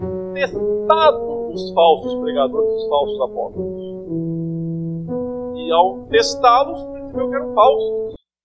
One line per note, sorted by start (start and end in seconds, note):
0.00 0.51 F#3
0.53 1.02 G#3
1.02 1.53 A#3
1.53 2.02 F#3
2.02 2.53 B3
2.53 3.01 A3
3.01 3.52 G#3
3.55 4.06 F#3
4.07 5.08 E3
5.08 6.09 B3
6.11 7.12 C#4
7.14 7.62 B3
7.62 8.13 A3